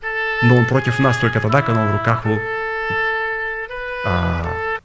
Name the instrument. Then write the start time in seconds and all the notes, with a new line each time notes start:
oboe
0.02 A4
0.72 G#4
1.47 E4
2.23 A4
3.69 B4
4.43 A4